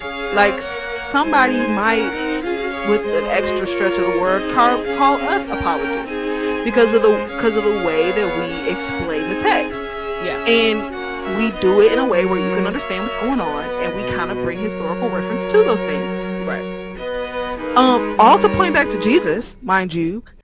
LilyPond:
<<
  \new Staff \with { instrumentName = "violin" } { \time 4/4 \tempo 4 = 99 f''4 fis''4 gis''4 fis''4 | f''4 dis''4 cis''4 dis''4 | f''4 g''4 gis''2 | f''2 fis''4 gis''4 |
e''2 fis''8 e''8 dis''4 | cis''4 e''4 dis''2 | cis''1 | dis''4 b'4 cis''4 b'4 | }
  \new Staff \with { instrumentName = "violin" } { \time 4/4 cis''2 c''4 ais'4 | gis'8 cis''8 c''4 ais'4 gis'4~ | gis'4 ais'4 gis'4 c''4 | cis''2. gis'4~ |
gis'2 fis'4 b'4 | ais'4 cis''4 b'2 | ais'1 | b'4 dis'4 ais'4 gis'4 | }
  \new Staff \with { instrumentName = "viola" } { \time 4/4 gis'4 ais'4 dis'4 cis'8 dis'8 | f'16 fis'16 gis'4 fis'8 f'4 dis'4 | cis'8 c'16 cis'4~ cis'16 dis'4 gis'4~ | gis'2 cis'4 dis'4 |
cis'2. dis'8 e'8 | fis'1~ | fis'1~ | fis'4 gis'4 dis'2 | }
  \new Staff \with { instrumentName = "cello" } { \time 4/4 cis'8 c'8 ais4 gis4 ais8 c'8 | cis'4 gis4 ais4 c'4 | cis'4 ais4 c'4 gis4 | cis'4 b4 ais4 c'4 |
cis'2 ais4 b4 | fis4 ais4 b4 b,4 | fis1 | b4 ais8 gis8 g4 gis4 | }
>>